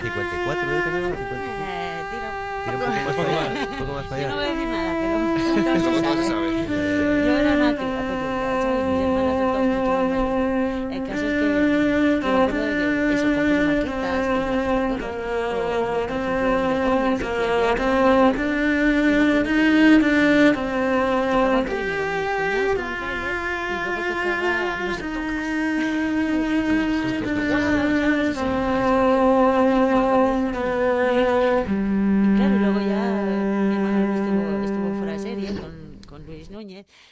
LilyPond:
\new Staff \with { instrumentName = "cello" } { \time 4/4 \tempo 4 = 54 f'4 g'2. | e'2 d'4 c'4~ | c'2 d'4 c'16 d'8.~ | d'8 c'4 ais4 c'4 ais8 |
c'8 d'4 dis'8 d'8 c'4 g'8~ | g'8 f'2 dis'4.~ | dis'8 d'4 c'2 b8~ | b8 g2.~ g8 | }